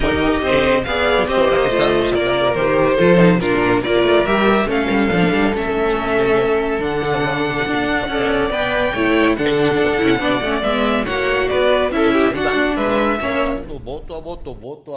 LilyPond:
<<
  \new Staff \with { instrumentName = "violin" } { \time 4/4 \tempo 4 = 141 dis''2 f''4 dis''4~ | dis''4 d''4 c''2 | ais'4 d''4 e''4 f''4~ | f''4 e''2. |
fis''1 | g''2 fis''2~ | fis''4 e''4 fis''4 d''4 | e''4 fis''4 e''2 | }
  \new Staff \with { instrumentName = "violin" } { \time 4/4 ais'4 c''4 d''4 c''4~ | c''4 ais'2 a'4 | f'4 ais'2 a'4~ | a'1~ |
a'2. d''4~ | d''4 cis''4 a'2 | d''2 cis''4 b'4 | a'8 g'8 fis'4 b'4 cis''4 | }
  \new Staff \with { instrumentName = "viola" } { \time 4/4 g'2 gis'4 g'4 | f'2 g'4 f'8 dis'8 | d'4 f'4 g'4 cis'4 | d'4 cis'2. |
d'2. a'4 | b'4 e'4 d'4. e'8 | d'8 cis'8 b4 fis'2 | e'4 d'2 cis'4 | }
  \new Staff \with { instrumentName = "cello" } { \time 4/4 dis'4 c'4 b4 c'8 ais8 | a4 ais4 dis4 f4 | ais,4 ais8 a8 g4 a8 g8 | f8 g8 a2. |
d2 d'4 cis'4 | b4 a4 d4 d'8 cis'8 | b8 a8 gis4 ais4 b4 | cis'4 d'4 gis4 ais4 | }
>>